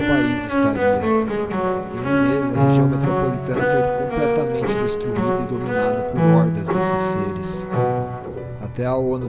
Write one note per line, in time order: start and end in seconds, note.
0.00 0.49 D4
0.49 0.75 C#4
0.75 1.01 B3
1.02 1.27 A3
1.28 1.51 G#3
1.51 2.03 F#3
2.03 2.55 C#4
2.55 3.04 C#3
3.04 3.56 F#3
3.59 4.10 B3
4.10 4.62 A#3
4.65 5.16 G#3
5.16 5.67 F#3
5.67 6.16 B3
6.16 6.68 E3
6.71 7.74 F#3
7.74 8.26 B2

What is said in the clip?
país estaria. Em um mês, a região metropolitana foi completamente destruída e dominada por hordas desses seres. Até a ONU